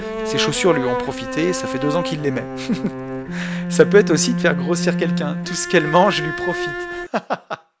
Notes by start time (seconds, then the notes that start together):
0.00 A3
0.53 B3
1.07 C4
2.16 C3
3.27 F3
5.44 F4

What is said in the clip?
Ses chaussures lui ont profité, ça fait deux ans qu'il les met. ça peut être aussi de faire grossir quelqu'un. Tout ce qu'elle mange lui profite.